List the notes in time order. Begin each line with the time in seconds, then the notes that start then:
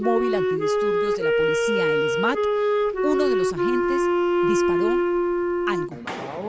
0.00 F#4
0.58 G#4
1.19 A#4
2.33 G#4
2.93 F#4
3.54 F4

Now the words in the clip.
Móvil Antidisturbios de la Policía, el SMAT, uno de los agentes disparó algo.